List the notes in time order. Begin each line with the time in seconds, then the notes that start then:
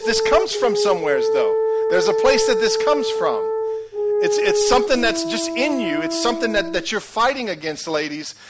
0.00 A4
0.51 G#4
0.98 A4
3.92 G#4
4.92 E4